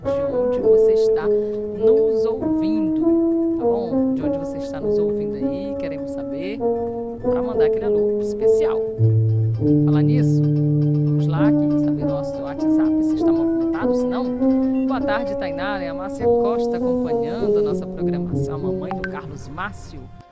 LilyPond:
\new Staff \with { instrumentName = "tuba" } { \time 4/4 \tempo 4 = 100 cis'8 b8 a4 gis4 a4 | dis'4 e'4 ais8 c'8 cis'4 | gis4 cis'2 ais4 | b8 a8 gis4 a4 a,4 |
d2. d'4 | cis'4 dis'4 e'4 b4 | c'4 cis'2 ais4 | b8 ais8 gis8 fis8 f8 cis8 fis4 | }